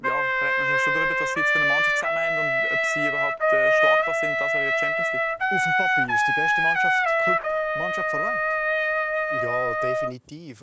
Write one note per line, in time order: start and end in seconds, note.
0.03 1.35 C5
1.35 2.03 D5
2.03 3.38 E5
3.40 4.03 D#5
4.03 5.37 E5
5.39 6.07 F#5
6.08 6.75 G#5
6.75 7.05 F#5
7.05 7.39 E5
7.43 10.12 D#5